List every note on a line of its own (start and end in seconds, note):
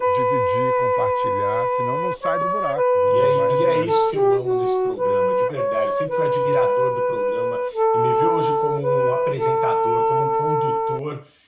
0.00 2.17 B4
2.20 2.75 C#5
2.75 3.85 B4
3.85 4.12 A4
4.12 4.40 G4
4.40 4.95 F#4
4.96 5.51 B4
5.53 6.07 C#5
6.07 7.72 B4
7.72 8.80 A4
8.80 9.36 B4
9.36 10.99 A4